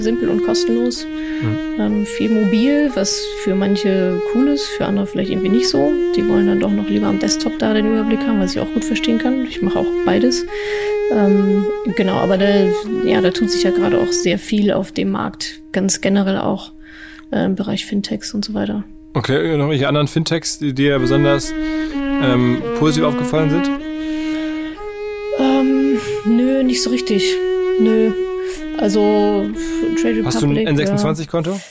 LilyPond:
\new Staff \with { instrumentName = "viola" } { \time 4/4 \tempo 4 = 63 f'4 dis'4 ais'4 gis'4~ | gis'4. fis'8 f'4 dis'4 | cis'4 dis'4 f'4 gis'4~ | gis'8 ais'8 gis'8 fis'8 f'4 dis'4~ |
dis'1~ | dis'2 e'8 dis'8 cis'8 dis'16 ais16 | b8 cis'8 dis'4 gis'2 | fis'2 dis'4 e'4 | }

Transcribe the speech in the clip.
simpel und kostenlos. Mhm. Ähm, viel mobil, was für manche cool ist, für andere vielleicht irgendwie nicht so. Die wollen dann doch noch lieber am Desktop da den Überblick haben, was ich auch gut verstehen kann. Ich mache auch beides. Ähm, genau, aber da, ja, da tut sich ja gerade auch sehr viel auf dem Markt, ganz generell auch äh, im Bereich Fintechs und so weiter. Okay, noch welche anderen Fintechs, die dir besonders ähm, positiv aufgefallen sind? Ähm, nö, nicht so richtig. Nö. Also Trade Republic. Hast du ein N26-Konto?